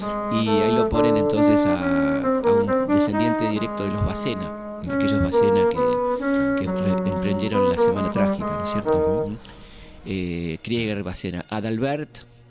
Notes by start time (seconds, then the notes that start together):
0.00 G#3
0.45 A3
0.92 D3
1.34 D4
1.78 C#4
2.22 C4
2.42 A#3
2.67 C4
2.87 D4
3.12 D#4
3.54 G#3
4.85 C#4
5.31 A#3
5.74 B3
6.19 C#4
6.65 F#3
7.51 B3
7.76 A#3
7.94 G#3
8.14 G3
8.39 G#3
8.83 D#3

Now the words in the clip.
Y ahí lo ponen entonces a, a un descendiente directo de los Bacena, aquellos Bacena que, Claro. que emprendieron la Semana Trágica, ¿no es cierto? ¿Mm? Eh, Krieger Bacena, Adalbert,